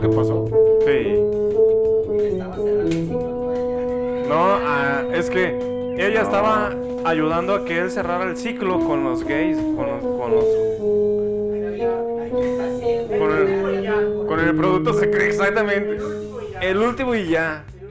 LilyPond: \new Staff \with { instrumentName = "tuba" } { \time 4/4 \tempo 4 = 117 a,4 a4 gis4 a4 | gis8 fis8 gis8 e8 b2~ | b1~ | b1~ |
b4 e'4 dis'4 cis'8 b8 | a4 gis2 ais4 | b4 ais8 gis8 g4 gis4 | dis4 gis2. | }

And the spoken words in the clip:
que pasó. Sí. Y le estaba cerrando el ciclo tú a ella. No, ah, es que ella No. estaba ayudando a que él cerrara el ciclo con los gays, con los, con los, con el, con el producto secreto, exactamente. El último y ya. El último y ya.